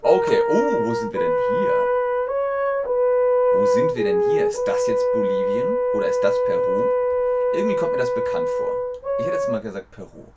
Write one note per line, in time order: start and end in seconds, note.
0.03 1.14 A#4
1.14 2.27 B4
2.27 2.84 C#5
2.85 3.96 B4
3.96 4.52 G#4
4.53 9.03 B4
9.03 9.59 C#5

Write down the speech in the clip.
Okay. Oh, wo sind wir denn hier? Wo sind wir denn hier? Ist das jetzt Bolivien? Oder ist das Peru? Irgendwie kommt mir das bekannt vor. Ich hätte jetzt mal gesagt Peru.